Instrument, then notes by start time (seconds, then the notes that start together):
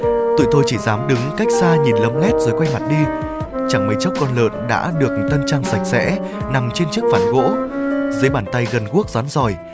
bassoon
0.00 A#3
0.72 G#3
1.41 A#3
2.11 D#3
2.77 D#4
3.51 C4
4.23 G#3
4.91 C#4
5.61 F#3
6.30 G#3
6.99 A#3
7.36 C4
7.68 C#4